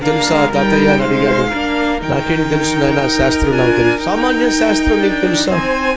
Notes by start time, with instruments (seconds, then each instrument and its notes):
0.00 cello A#3, viola D4, violin A#4 F5
0.29 cello G#3
0.52 cello G3, viola D#4, violin G5
0.97 cello G#3, violin C5 F5
1.48 cello A#3, viola D4, violin A#4
2.00 cello D#3, viola D#4, violin G5
2.98 cello D#4
3.48 cello D4, viola F4, violin G#5
3.98 cello D#4, viola D#4, violin G5
4.98 cello D4
5.46 cello C4, violin C5 G#5